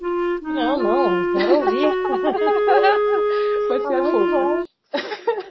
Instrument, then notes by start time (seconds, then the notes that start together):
clarinet
0.00 F4
0.40 D#4
0.76 F4
1.58 F#4
2.33 G#4
3.89 F4